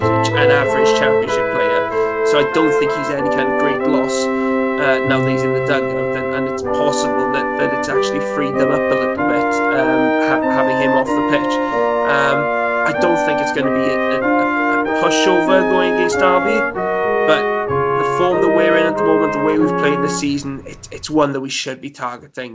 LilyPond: <<
  \new Staff \with { instrumentName = "trumpet" } { \time 4/4 \tempo 4 = 95 e''2 b'4 c''4~ | c''4 d''4 e''2~ | e''2~ e''8 d''4.~ | d''4. dis''4 f''4 g''8~ |
g''8 a''4 ais''2 f''8~ | f''8 g''4 dis''4 f''4 g''8~ | g''8 gis''4 f''4 dis''4. | cis''4 dis''4 c''4 cis''4 | }
  \new Staff \with { instrumentName = "horn" } { \time 4/4 a'8 b'8 c''4 b'4 a'4~ | a'4 g'2.~ | g'1~ | g'8 b'4 c''4 ais'4.~ |
ais'8 c''4 ais'8 c''8 d''4.~ | d''4. c''4. ais'4~ | ais'8 gis'4. cis''8 ais'4 gis'8~ | gis'4 ais'4 gis'2 | }
  \new Staff \with { instrumentName = "trombone" } { \time 4/4 c'8 b8 a4 e'2 | f'8 e'8 d'4 c'2~ | c'2~ c'8 d'4.~ | d'8 g'2 f'4 dis'8~ |
dis'4. f'2~ f'8~ | f'8 d'4 g'4 f'4 dis'8~ | dis'4. cis'4 fis'4. | f'4 dis'2 cis'4 | }
  \new Staff \with { instrumentName = "tuba" } { \time 4/4 a,4 a4 gis4 a4~ | a4 b4 c'2 | c4 c'4. b4.~ | b8 g4 c'4 d'4 dis'8~ |
dis'8 c'4 d'4 ais4.~ | ais8 b4 c'4 d'4 dis'8~ | dis'8 c'4 cis'8 ais8 fis8 gis4 | cis4 g4 gis4 f4 | }
>>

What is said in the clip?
an average championship player. So I don't think he's any kind of great loss uh, now that he's in the dugout. And, and it's possible that, that it's actually freed them up a little bit, um, having him off the pitch. Um, I don't think it's going to be a, a, a pushover going against Derby, but the form that we're in at the moment, the way we've played this season, it, it's one that we should be targeting.